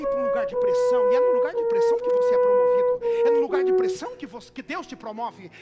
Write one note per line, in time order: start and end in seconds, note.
0.00 0.50 C#5
0.52 1.52 B4
1.53 2.00 A#4
2.00 3.00 B4
3.01 3.49 A#4
3.49 3.99 F#4